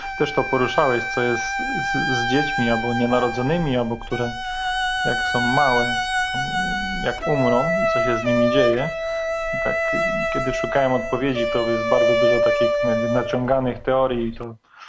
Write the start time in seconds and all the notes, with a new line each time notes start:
0.00 G5
4.10 F#5
7.21 E5
8.24 D5
8.77 E5
11.34 D5